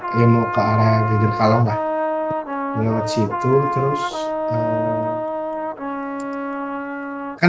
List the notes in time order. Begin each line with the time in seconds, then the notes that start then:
0.00 F4
1.66 D#4
2.45 C#4
2.88 D#4
3.30 F4
4.12 D#4
5.76 C#4